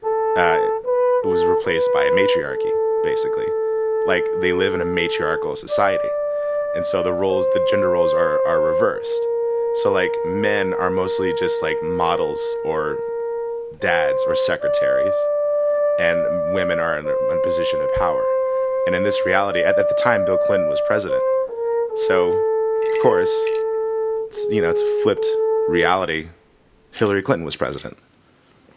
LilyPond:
\new Staff \with { instrumentName = "horn" } { \time 4/4 \tempo 4 = 74 a'4 b'8 a'8 b'4 a'4~ | a'2. d''4~ | d''4 c''2 ais'4~ | ais'1~ |
ais'4 c''4 d''2~ | d''4 c''2. | d''2 c''8 ais'8 a'4~ | a'2 gis'4 a'4 | }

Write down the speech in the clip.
uh, was replaced by a matriarchy, basically. Like they live in a matriarchal society, and so the roles, the gender roles, are are reversed. So like men are mostly just like models or dads or secretaries, and women are in a, in a position of power. And in this reality, at, at the time, Bill Clinton was president. So, of course, it's, you know, it's a flipped reality. Hillary Clinton was president.